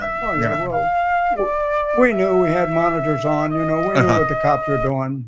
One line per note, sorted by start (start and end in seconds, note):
0.00 0.69 E5
0.71 1.36 F5
1.36 2.05 D5
2.10 3.49 E5
3.49 4.89 D#5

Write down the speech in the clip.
And oh you yeah, know, well, we knew we had monitors on. You know, we knew Uh-huh. what the cops were doing.